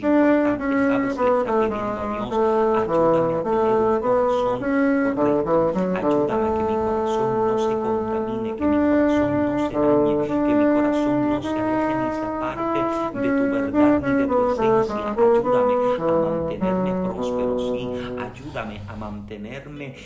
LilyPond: \new Staff \with { instrumentName = "bassoon" } { \time 4/4 \tempo 4 = 105 d'4 cis'4 b8 a8 gis4 | a4 e4 a4 b4 | cis'4 d8 e8 fis8 d8 a4~ | a2. d'4~ |
d'4 d4 d'2 | dis'2 e'4 cis'4 | d'8 cis'8 b8 a8 gis8 ais8 b4 | e4 fis4 b,2 | }